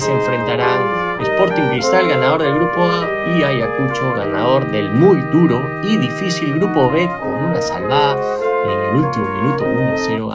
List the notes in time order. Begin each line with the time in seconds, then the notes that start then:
0.00 G#3 D#4 G#4 C5
0.59 G3 F4 D5
0.90 F3
1.18 G3 D#4 A#4 D#5
1.49 D4 G5
1.78 A3 C4 C5 F5
2.40 A#3 F4 A#4 D5
2.72 G#3
3.00 G3 G4 D#5
3.60 A#3 G#4 D5
3.89 F4
4.20 D#3 G4 D#5
6.60 D#4 F#4
6.88 C#4 F4
7.20 C4 D#4 G#4
7.47 A#3 A#4
7.79 G#3 G#4 C5
8.09 F#4
8.38 A3 F4 F5
8.67 D#5
8.99 A#3 A#4 C#5
9.58 C4 D#4 D#5
9.88 A4